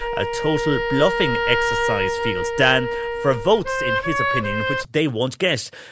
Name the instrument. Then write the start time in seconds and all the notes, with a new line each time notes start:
oboe
0.00 A#4
3.64 C5
4.02 C#5
4.43 C5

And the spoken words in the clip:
A total bluffing exercise, feels Dan, for votes, in his opinion, which they won't get.